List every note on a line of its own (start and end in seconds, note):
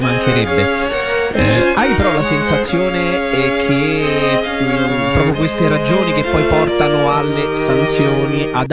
0.00 0.44 C4
0.00 0.90 G#4
0.00 0.45 D#5
0.00 0.22 G#5
0.22 0.43 F#5
0.43 0.91 C#4
0.43 1.32 C#5
0.43 0.88 F5
0.89 1.33 A#3
0.89 1.32 A#4
0.89 1.34 F#5
1.32 1.55 C4
1.32 1.54 D#4
1.32 1.77 C5
1.32 1.78 G#5
1.54 1.77 C#4
1.54 1.76 F4
1.77 2.19 D#4
1.77 2.00 F#4
1.77 2.01 A#4
1.77 1.98 F#5
1.98 2.22 A#4
1.98 2.45 C#5
1.98 2.19 F5
2.19 2.63 G#3
2.19 6.23 G#4
2.19 2.64 F#5
2.45 2.67 C5
2.66 4.00 C#4
2.66 3.98 C#5
2.66 4.00 F5
3.98 4.45 C4
3.98 4.64 D#5
3.98 4.43 D#5
4.43 4.89 C#4
4.43 5.32 F5
4.68 4.77 C#5
4.77 4.87 C5
4.87 5.34 C#3
4.87 5.32 C#5
5.33 6.23 G#3
5.33 6.67 C5
5.33 6.22 D#5
6.23 6.67 A3
6.23 7.11 F4
6.23 6.67 F5
6.67 7.11 A#3
6.67 8.66 A#4
6.67 7.11 D5
7.11 8.66 D#3
7.11 8.66 G4
7.11 8.66 D#5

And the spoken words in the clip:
mancherebbe. Eh, hai però la sensazione eh, che mh, proprio queste ragioni che poi portano alle sanzioni, ad